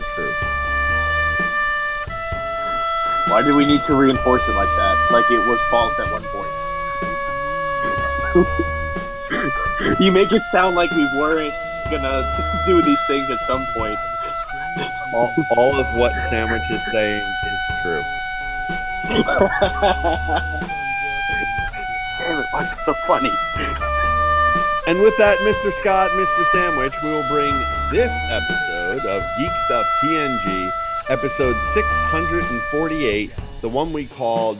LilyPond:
\new Staff \with { instrumentName = "oboe" } { \time 4/4 \tempo 4 = 58 d''2 e''2 | d''2 cis''2~ | cis''4 d''8 e''8 f''4 e''4~ | e''2 fis''2~ |
fis''1 | g''4 fis''4 e''4 d''4 | c''4 d''4 e''4 fis''4 | e''2 d''2 | }